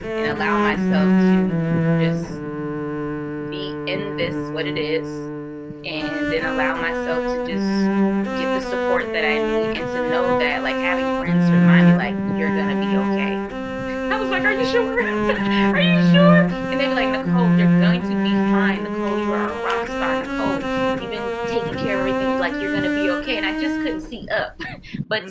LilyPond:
\new Staff \with { instrumentName = "cello" } { \time 4/4 \tempo 4 = 80 a8 gis8 fis4 e4 d4~ | d1 | d'8 c'8 b4 g4 c'8 b8 | a4 b4 c'4 f4 |
g2 c'2 | gis8 g8 f4 c'4 f4 | g4 gis4 ais8 c'8 cis'8 c'8 | ais4 c'4 d'4 dis'4 | }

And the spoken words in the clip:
and allow myself to just be in this, what it is, and then allow myself to just get the support that I need and to know that, like, having friends remind me, like, you're going to be okay. I was like, Are you sure? are you sure? And they'd be like, Nicole, you're going to be fine. Nicole, you are a rock star. Nicole, you've been taking care of everything. Like, you're going to be okay. And I just couldn't see up. but mm-hmm.